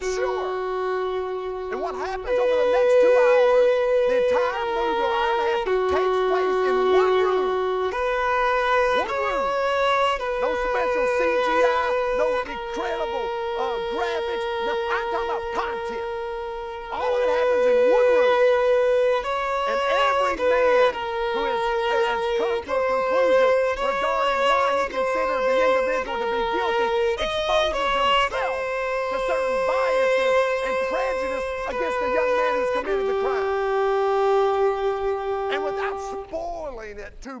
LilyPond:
\new Staff \with { instrumentName = "violin" } { \time 4/4 \tempo 4 = 53 fis'2 b'2 | ais'4 fis'2 b'4 | cis''4 b'2 ais'4~ | ais'2. b'4~ |
b'4 cis''4 b'8 ais'4. | c''4 cis''4 c''4 ais'4 | dis''8 cis''8 c''2. | b'4 g'2. | }